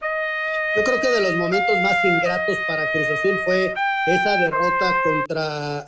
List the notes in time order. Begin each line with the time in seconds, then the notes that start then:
0.01 D#5
1.51 F5
2.25 D#5
3.75 G5
4.51 C5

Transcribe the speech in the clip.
Yo creo que de los momentos más ingratos para Cruz Azul fue esa derrota contra